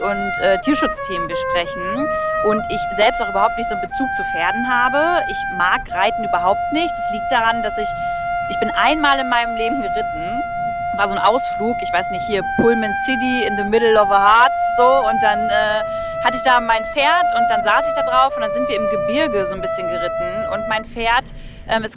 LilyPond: \new Staff \with { instrumentName = "flute" } { \time 4/4 \tempo 4 = 92 f''4 dis''8 cis''8 c''8 cis''8 dis''4 | f''2 g''2~ | g''4 f''2.~ | f''1~ |
f''2. g''4~ | g''4 gis''8 g''8 f''4 g''8 f''8 | e''2 f''4 e''4 | d''2 e''2 | }